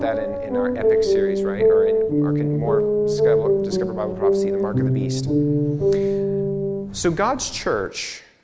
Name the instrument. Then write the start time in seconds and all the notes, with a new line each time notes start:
tuba
0.00 C#4
0.50 B3
0.81 A3
1.05 G3
1.58 A3
2.09 D3
2.65 G#3
3.17 A3
3.43 G3
3.70 F#3
4.19 G3
4.73 C3
5.26 D3
5.79 G3